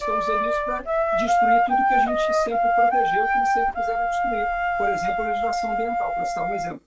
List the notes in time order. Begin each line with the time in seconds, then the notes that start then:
0.00 D5
0.85 E5
1.26 F5
1.69 G5
2.07 D#5
2.50 F5
2.90 G5
3.74 F5